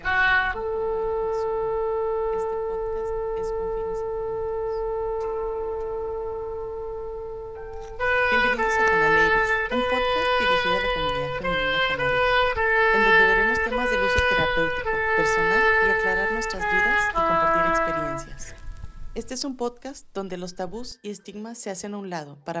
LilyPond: \new Staff \with { instrumentName = "oboe" } { \time 4/4 \tempo 4 = 105 fis'4 a'2.~ | a'1~ | a'1~ | a'2 b'4 a'4~ |
a'4 b'2. | c''4 b'4 a'2 | b'2 a'2~ | a'4 gis'4 e'2 | }